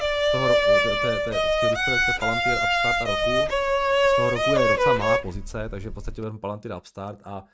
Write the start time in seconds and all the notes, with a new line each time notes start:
0.00 D5
1.32 D#5
1.75 F#5
2.20 F5
3.05 D#5
3.49 C#5
4.35 D#5
4.56 C#5
4.77 B4
5.01 C#5